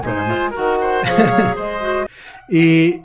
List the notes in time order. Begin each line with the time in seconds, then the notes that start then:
0.00 G#3 D#4 G#5
0.06 C5
0.26 F4
0.50 F#4 A#4 F#5
0.57 D#3
0.81 C5
1.03 F3 G#4 C#5 F5
1.31 F#3
1.55 G#3 C5 D#5
1.80 F#4